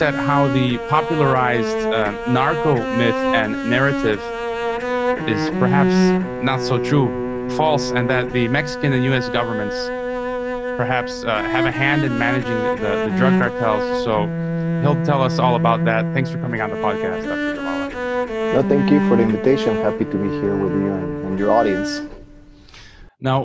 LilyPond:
\new Staff \with { instrumentName = "cello" } { \time 4/4 \tempo 4 = 87 cis'4 ais4 a4 ais4 | c'4 cis'4 ais4 b8 dis8 | fis4 b,2. | b1~ |
b8 e'8 dis'8 cis'8 b8 a8 fis8 b8~ | b8 e2.~ e8 | a4 d'8 cis'8 b8 a8 g4 | a4 d2 d'4 | }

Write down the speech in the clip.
at how the popularized um, narco myth and narrative is perhaps not so true, false, and that the Mexican and U.S. governments perhaps uh, have a hand in managing the, the drug cartels. So he'll tell us all about that. Thanks for coming on the podcast, Dr. Zavala. No, thank you for the invitation. Happy to be here with you and, and your audience. Now,